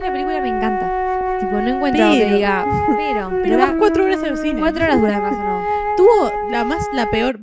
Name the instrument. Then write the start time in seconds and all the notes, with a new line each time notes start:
flute
0.00 F#4
2.41 G#4
3.26 F#4
3.66 E4
4.07 D#4
4.87 G#4